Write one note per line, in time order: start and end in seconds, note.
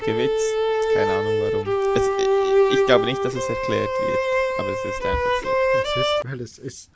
0.00 1.65 A4
1.65 3.31 G4
3.34 5.00 C5
5.00 5.42 B4
5.43 5.84 C5
5.84 6.22 D5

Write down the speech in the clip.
gewitzt. Keine Ahnung warum. Es, ich- ich glaube nicht, dass es erklärt wird, aber es ist einfach so. Es ist, weil es ist.